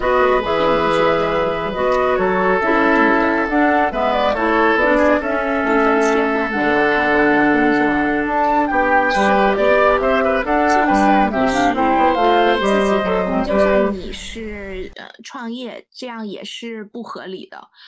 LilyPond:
<<
  \new Staff \with { instrumentName = "flute" } { \time 4/4 \tempo 4 = 138 dis''4 e''2. | dis''4 cis''4 e''2 | fis''4 e''8 d''8 cis''4 d''4 | e''2. fis''4~ |
fis''2. a''4 | g''2 d''4 e''4 | fis''4 g''4 e''8 f''8 g''4 | f''4 dis''2 d''4 | }
  \new Staff \with { instrumentName = "oboe" } { \time 4/4 b'1~ | b'4 a'2.~ | a'4 b'4 a'4. gis'8 | a'1~ |
a'1 | g'4 b'4 d''4 c''8 b'8 | a'4 b'4 g'4 c''4~ | c''2. b'4 | }
  \new Staff \with { instrumentName = "clarinet" } { \time 4/4 fis'4 gis'2. | fis'2 e'2 | d'4 b4 e'4 d'4 | cis'2. d'4~ |
d'1~ | d'4 g'2. | d'2 c'8 d'8 e'4 | f'4 g'4 a'8 c'8 g'4 | }
  \new Staff \with { instrumentName = "bassoon" } { \time 4/4 b4 e2. | b4 fis4 cis'2 | d'4 gis4 a4 b4 | cis'4 a2 d4~ |
d2. d'4 | b4 g4 b4 c'4 | d'4 g4 c4 c'8 b8 | a4 g4 fis4 g4 | }
>>